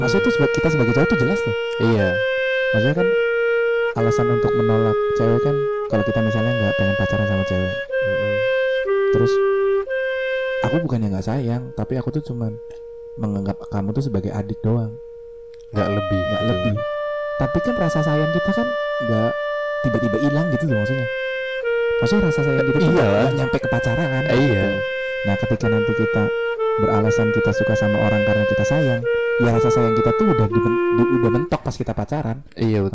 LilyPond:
\new Staff \with { instrumentName = "clarinet" } { \time 4/4 \tempo 4 = 61 ais'2 c''4 ais'4 | gis'2 cis''2 | c''4 g'4 c''4 ais'4~ | ais'1 |
dis''4 d''2.~ | d''4 c''4 ais'2 | c''2 ais'4 a'8 ais'8 | c''4. ais'8 a'4 f'4 | }